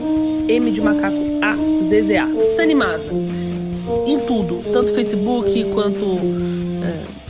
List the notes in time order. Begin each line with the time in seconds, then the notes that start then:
0.00 D#4
0.79 D4
1.57 D#4
2.34 A3
3.09 F3
3.87 A#3
4.63 G#3
5.40 G3
6.18 F3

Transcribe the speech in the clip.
M de macaco A, Z, Z, A. Sanimasa. Em tudo, tanto Facebook quanto é,